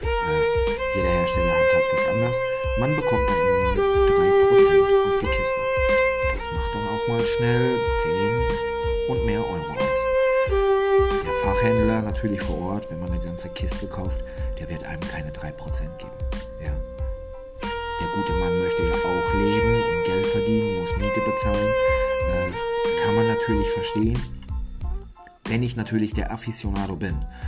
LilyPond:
\new Staff \with { instrumentName = "violin" } { \time 4/4 \tempo 4 = 80 ais'4 c''2. | b'4 g'2 c''4~ | c''8 ais'2.~ ais'8~ | ais'4 c''4 g'4 b'4 |
c''1~ | c''2.~ c''8 ais'8~ | ais'1 | c''2 ais'2 | }